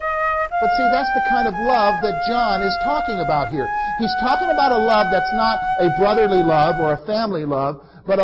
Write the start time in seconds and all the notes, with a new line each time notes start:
0.00 D#5
0.50 F5
1.00 G5
1.52 G#5
2.00 F5
3.52 G#5
4.00 F#5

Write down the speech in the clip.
But see, that's the kind of love that John is talking about here. He's talking about a love that's not a brotherly love or a family love, but